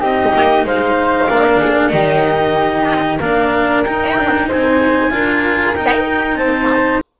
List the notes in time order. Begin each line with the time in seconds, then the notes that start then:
0.00 C4 D#4 G4 D#5
0.33 A#3
0.64 G#3 C5 F5
1.28 A#3 D4 A#4
1.58 G#4
1.90 D#3 D#4 G4 D#5
3.18 A#3 D4 A#4 F5
3.84 D#4 G5
4.18 D4
4.47 C4 C5 G#5
5.11 D4 F4 A#4
5.75 D#4 G5
6.36 C4 C5 A5